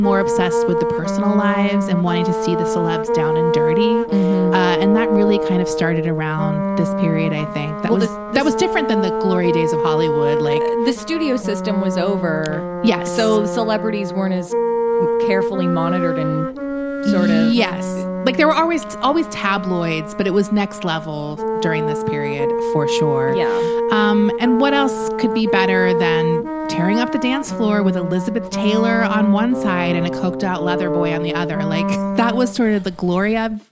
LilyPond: \new Staff \with { instrumentName = "bassoon" } { \time 4/4 \tempo 4 = 59 ais4 g4 a4 ais4 | dis2~ dis16 g4 gis8.~ | gis16 a4 ais4. gis8 fis8.~ | fis16 f2 ais4 c'8.~ |
c'16 cis'4 fis4 gis4.~ gis16~ | gis4 a4 ais2 | a4 ais4 dis'4 fis4 | g4 c4 d4 g4 | }